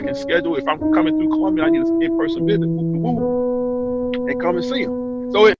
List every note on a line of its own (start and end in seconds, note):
0.00 0.79 C#4
0.81 1.60 D#4
1.61 2.36 E4
2.36 3.15 E3
3.17 5.53 B3